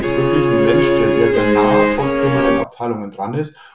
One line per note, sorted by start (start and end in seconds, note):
0.00 1.34 C#3
0.00 1.32 F4
0.00 2.31 G#4
0.00 1.32 C#5
1.32 1.98 G#3
1.32 1.98 D#4
1.32 1.98 C5
1.98 2.63 A#3
1.98 2.64 C#4
1.98 2.64 C#5
2.32 2.64 G4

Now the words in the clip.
ist wirklich ein Mensch, der sehr, sehr nah trotzdem an den Abteilungen dran ist.